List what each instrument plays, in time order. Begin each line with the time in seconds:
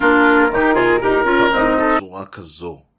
0.00 bassoon A#3, clarinet D4, oboe F4, flute A#4
0.50 bassoon D#3, clarinet D#4, oboe G4
0.74 clarinet F4, oboe G#4
1.00 bassoon D#4, clarinet G4, oboe A#4
1.24 bassoon C#4, clarinet F4
1.52 bassoon C4, clarinet D#4, flute D#5
1.78 oboe A4